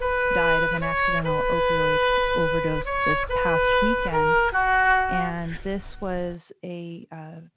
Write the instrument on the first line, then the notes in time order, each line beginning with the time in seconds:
oboe
0.00 B4
0.81 C#5
1.24 B4
2.85 C#5
3.29 B4
4.12 A#4
4.52 F#4